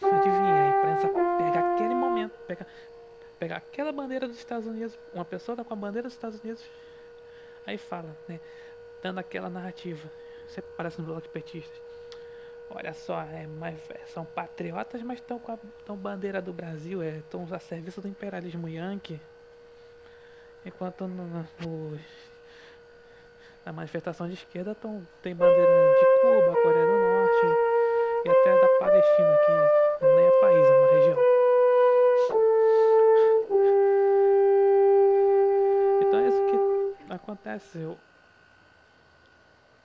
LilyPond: \new Staff \with { instrumentName = "horn" } { \time 4/4 \tempo 4 = 52 g'4 f'4 ais'2~ | ais'1~ | ais'1~ | ais'1~ |
ais'1~ | ais'2 c''4 ais'4~ | ais'8 c''8 d''4 c''4 b'4 | a'4 g'2. | }